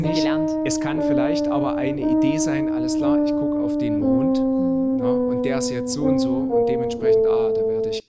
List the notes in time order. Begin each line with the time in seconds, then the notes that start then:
0.03 D#4
0.96 D4
2.01 D#4
3.00 D4
4.00 C4
4.99 B3
6.01 C4
6.49 A#3
7.00 A3